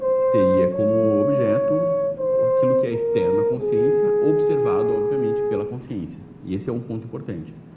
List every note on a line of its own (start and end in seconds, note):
0.00 0.71 C5
0.71 2.16 C#5
2.17 2.89 C5
2.90 3.58 A#4
3.58 5.75 G#4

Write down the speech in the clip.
teria como objeto aquilo que é externo à consciência, observado, obviamente, pela consciência. E esse é um ponto importante.